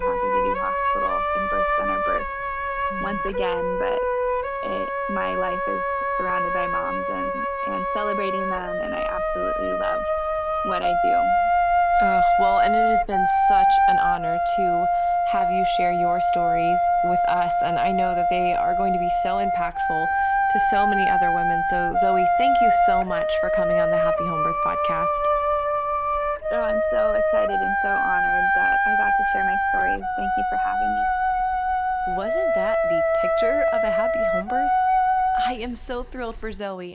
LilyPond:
\new Staff \with { instrumentName = "flute" } { \time 4/4 \tempo 4 = 54 b'8 cis''8 d''4 cis''4 b'4 | cis''2.~ cis''8. dis''16~ | dis''4.~ dis''16 f''2 g''16~ | g''8. f''2.~ f''16~ |
f''4.~ f''16 g''2 f''16~ | f''8. dis''4 d''2 dis''16~ | dis''8. g''2~ g''16 fis''4~ | fis''4 e''2 fis''4 | }